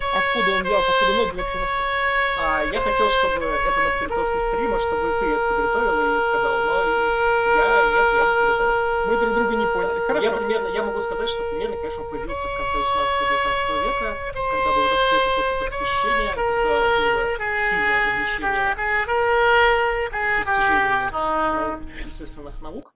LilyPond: \new Staff \with { instrumentName = "oboe" } { \time 4/4 \tempo 4 = 88 cis''4 c''4 cis''2 | c''4 cis''4 ais'2~ | ais'1~ | ais'1~ |
ais'2 cis''2~ | cis''4 c''2 cis''4 | ais'4. gis'4. g'8 gis'8 | ais'4. gis'8 g'4 dis'4 | }